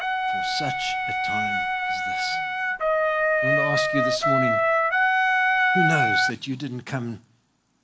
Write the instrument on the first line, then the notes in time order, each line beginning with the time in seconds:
trumpet
0.00 F#5
2.79 D#5
4.21 E5
4.91 F#5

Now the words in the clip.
for such a time as this? I want to ask you this morning who knows that you didn't come